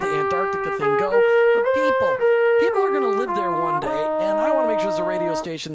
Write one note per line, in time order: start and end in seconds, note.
0.00 0.81 G4
0.81 1.08 G#4
1.11 1.64 A#4
1.64 2.18 C5
2.19 2.73 A#4
2.73 3.27 G4
3.27 3.82 F4
3.84 5.45 D#4